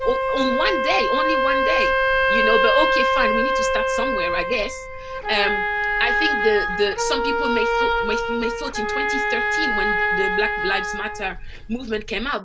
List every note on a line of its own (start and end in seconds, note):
0.00 5.22 C5
5.23 6.96 G#4
6.96 8.70 A#4
8.73 11.34 G#4